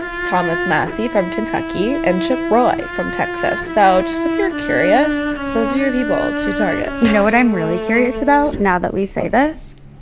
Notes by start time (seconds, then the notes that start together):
0.00 F4
0.90 E4
2.80 F4
3.66 E4
4.50 D4
5.36 C#4
5.77 D4
6.85 C#4
7.25 A3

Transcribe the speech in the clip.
Thomas Massie from Kentucky, and Chip Roy from Texas. So, just if you're curious, those are your people to target. You know what I'm really curious about now that we say this?